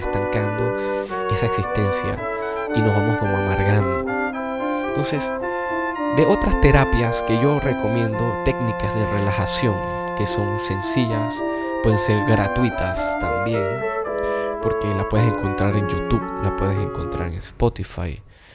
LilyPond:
<<
  \new Staff \with { instrumentName = "trumpet" } { \time 4/4 \tempo 4 = 111 b'2 cis''4 d''4 | e''8 fis''16 g''16 fis''4 g''4 e''8 f''8 | g''2 a''4 ais''4 | a''4 g''2 a''4~ |
a''1~ | a''8 ais''4. a''4 g''4 | f''4 e''4 d''4 cis''4 | b'4 cis''4 a'4 gis'4 | }
  \new Staff \with { instrumentName = "horn" } { \time 4/4 fis'4 b'4 ais'4 b'4 | a'2 g'2 | c''2. d''4 | a'4 d''4 c''2~ |
c''1 | e''4 d''8 c''4 f''8 d''8 e''8~ | e''8 d''4 cis''8 b'4 a'4 | gis'8 fis'8 gis'4 fis'4. f'8 | }
  \new Staff \with { instrumentName = "trombone" } { \time 4/4 d'2 fis'2 | e'4 d'2 c'8 d'8 | e'8 f'8 g'8 e'8 f'2~ | f'2 e'4 f'4~ |
f'1~ | f'4 g'4 f'4. e'8 | d'8 f'8 ais'8 a'8 e'2 | f'8 fis'8 cis'2. | }
  \new Staff \with { instrumentName = "tuba" } { \time 4/4 b4 g4 fis4 b4 | cis'4 d'4 b4 c'4~ | c'8 d'8 e'8 c'8 f'8 e'8 d'4 | c'4 ais4 c'4 f4~ |
f2. f'4 | e'8 d'8 e'4 f'8 d'8 b8 cis'8 | d'8 ais8 g8 a8 gis4 a4 | d'4 f4 fis4 cis4 | }
>>